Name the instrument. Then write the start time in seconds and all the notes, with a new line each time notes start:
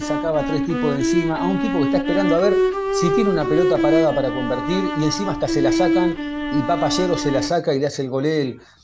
viola
0.00 D4
0.34 C#4
0.69 B3
0.99 E4
1.36 C#4
2.04 D4
2.39 F#4
2.71 G4
3.41 F#4
3.76 E4
4.07 D4
5.46 E4
6.16 D4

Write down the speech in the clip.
sacaba tres tipos de encima, a un tipo que está esperando a ver si tiene una pelota parada para convertir y encima hasta se la sacan y Papayero se la saca y le hace el gol él.